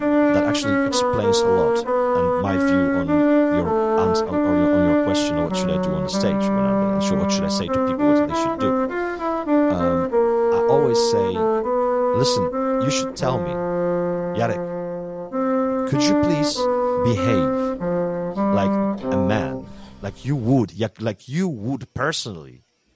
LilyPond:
\new Staff \with { instrumentName = "bassoon" } { \time 4/4 \tempo 4 = 98 d'4 cis'8 b8 ais4 b4 | cis'4 d'4 a4 d'4~ | d'4 fis4 g2~ | g8 c'8 d'8 e'8 c'8 f'8 e'8 d'8 |
c'8 ais2 a8 b4~ | b8 c'4 f2~ f8~ | f4 c'4 d'4 b4 | c'4 f4 g4 c4 | }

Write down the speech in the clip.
that actually explains a lot and my view on your answer or your, on your question or what should I do on the stage when and what should I say to people what they should do. Um, I always say, listen, you should tell me, Jarek, could you please behave like a man, like you would, like you would personally